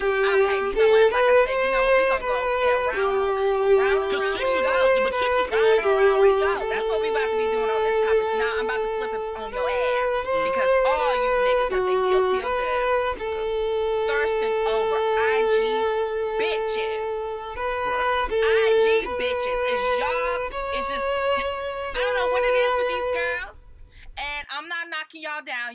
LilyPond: \new Staff \with { instrumentName = "violin" } { \time 4/4 \tempo 4 = 82 g'4 a'8 b'8 c''4 b'4 | g'2 c''4 b'8 a'8 | g'4 a'2.~ | a'4 b'4 c''4 b'4 |
fis'4 b'4 a'2~ | a'1 | b'4 a'4 b'2 | cis''2 b'2 | }